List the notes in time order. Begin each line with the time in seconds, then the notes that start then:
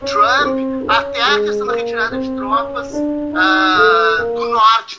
0.01 C#4
0.44 C4
0.87 C#4
1.25 G#3
1.66 A#3
2.10 C4
2.50 C#4
2.92 D4
3.32 D#4
3.76 A3
4.18 A#3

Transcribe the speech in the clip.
Trump, até a questão da retirada de tropas uh, do norte